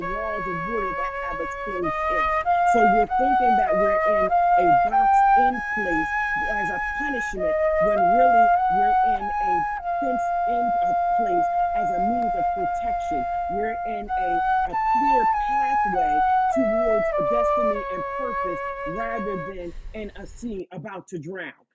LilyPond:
\new Staff \with { instrumentName = "flute" } { \time 4/4 \tempo 4 = 98 cis''2. dis''4 | f''4 fis''4 dis''4 f''4 | g''4 gis''2. | dis''4 f''4 fis''4 gis''4 |
f''1~ | f''2. fis''4 | a''4 gis''4 fis''4 e''4 | d''4 cis''2. | }